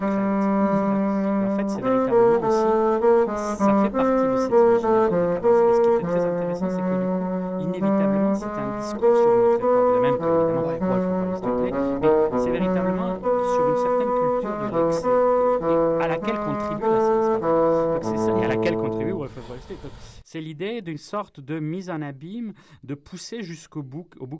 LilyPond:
\new Staff \with { instrumentName = "bassoon" } { \time 4/4 \tempo 4 = 100 g2. c'8 ais8 | a4 ais8 gis8 g8 c'4 ais8 | a8 f8 ais4 f4 fis4~ | fis4 g4 gis4 ais4 |
b4 e4 fis4 b,8 cis8 | dis8 b,8 fis4 b2 | gis8 e8 b4 e4 gis4 | a4 e4 a,2 | }